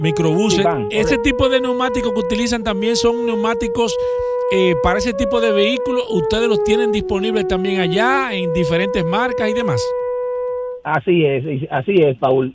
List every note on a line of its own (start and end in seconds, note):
0.00 0.95 G#4
0.97 1.27 A#4
1.27 2.55 B4
2.58 3.83 A#4
3.83 5.09 B4
5.09 5.73 C#5
5.73 6.05 B4
6.06 6.37 A4
6.37 6.97 G#4
6.97 8.25 F#4
8.28 10.83 B4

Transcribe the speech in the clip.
microbuses. Van, ese tipo de neumáticos que utilizan también son neumáticos eh, para ese tipo de vehículos. Ustedes los tienen disponibles también allá en diferentes marcas y demás. Así es, así es, Paul.